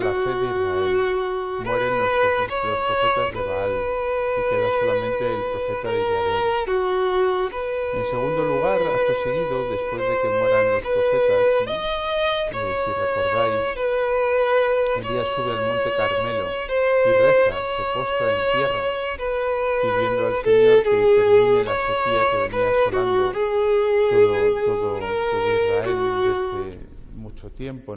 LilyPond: \new Staff \with { instrumentName = "violin" } { \time 4/4 \tempo 4 = 72 fis'2 b'4 cis''4 | b'2. ais'4 | fis'4 b'2. | c''4 b'4 dis''4 cis''4~ |
cis''8 b'4. cis''2 | c''4 cis''2 b'4~ | b'8 a'8 gis'4 cis''4 b'8 fis'8 | gis'2 ais'4 fis'4 | }